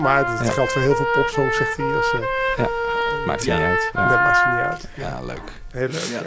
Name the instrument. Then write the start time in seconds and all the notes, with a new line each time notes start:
oboe
0.00 F4
0.46 C5
0.88 A#4
1.32 A4
1.78 A#4
2.21 C5
2.57 A#4
3.47 A4
3.94 F4